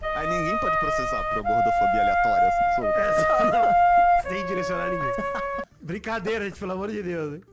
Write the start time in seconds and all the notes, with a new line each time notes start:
0.01 D#5
1.43 F5
2.81 D#5
3.51 F5
4.24 C#5